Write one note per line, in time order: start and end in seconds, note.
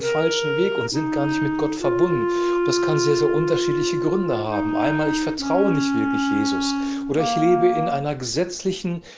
0.00 0.90 A#4
0.91 1.79 D#4
1.79 4.47 F4
4.47 5.36 D#4
5.38 7.15 C#4
7.15 8.04 A#3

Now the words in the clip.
falschen Weg und sind gar nicht mit Gott verbunden. Und das kann sehr, sehr unterschiedliche Gründe haben. Einmal, ich vertraue nicht wirklich Jesus oder ich lebe in einer gesetzlichen